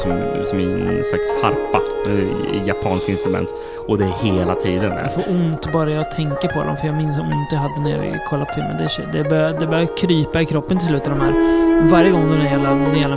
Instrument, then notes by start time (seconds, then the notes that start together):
viola
0.02 G#4
3.79 F#4
11.19 E4
12.13 C#4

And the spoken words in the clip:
som, som en slags harpa, eh, japanskt instrument. Och det är hela tiden. Jag Där. får ont bara jag tänker på dem, för jag minns hur ont jag hade när jag kollade på filmen. Det, det, börjar, det börjar krypa i kroppen till slut. De här. Varje gång den jävla, den jävla